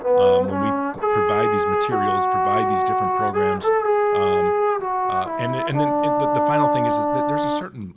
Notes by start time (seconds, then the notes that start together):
0.00 B3
0.48 C#4
1.01 G#4
1.91 F#4
3.33 G#4
3.63 A4
3.84 G#4
4.80 F#4
5.25 E4
5.73 D4